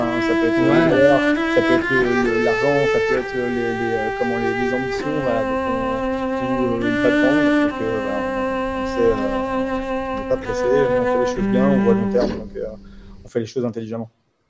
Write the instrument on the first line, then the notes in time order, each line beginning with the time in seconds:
cello
0.00 E4
0.90 D4
1.35 E4
1.81 F4
2.04 G4
2.25 A4
3.17 G4
5.01 C4
6.81 D4
7.70 C4
10.45 B3
11.37 G3